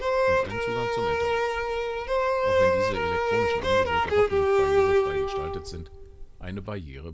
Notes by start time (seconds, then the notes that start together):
0.00 C5
0.49 A#4
2.07 C5
2.93 A#4
3.63 C5
3.85 A#4
4.09 G#4
4.30 G4